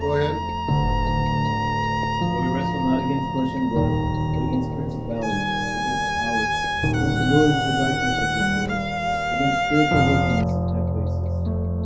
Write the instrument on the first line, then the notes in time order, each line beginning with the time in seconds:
violin
0.00 A#5
5.22 G#5
6.93 F#5
8.68 F5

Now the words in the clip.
Go ahead. Flesh and blood, but against principalities, against powers, against the rulers of the darkness of this world, against spiritual wickedness in high places.